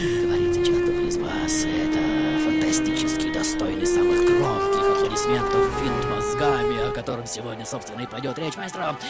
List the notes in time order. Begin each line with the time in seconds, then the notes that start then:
0.00 F4
1.27 D#4
3.80 F4
4.44 G4
5.11 G#4
5.39 G4
5.72 G#4